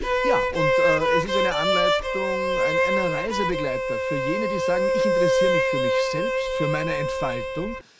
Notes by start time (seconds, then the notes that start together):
0.02 B4
0.54 C5
0.99 B4
1.27 C5
1.51 D5
2.02 C5
3.29 B4
3.52 C5